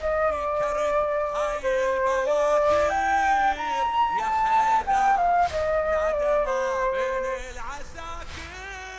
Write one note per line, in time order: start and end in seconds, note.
0.00 0.31 D#5
0.31 1.60 D5
1.62 2.26 C5
2.26 2.89 D5
2.89 3.53 G5
3.57 4.18 A#5
4.18 4.82 A5
4.86 5.17 G5
5.17 5.49 F5
5.50 6.13 D#5
6.13 6.45 D5
6.46 7.43 C5